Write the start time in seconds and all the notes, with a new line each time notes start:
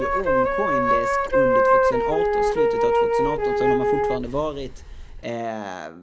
0.00 C#5
0.25 C5
0.44 C#5
1.31 C5
1.91 A#4
2.11 G#4
2.55 A#4
3.37 G#4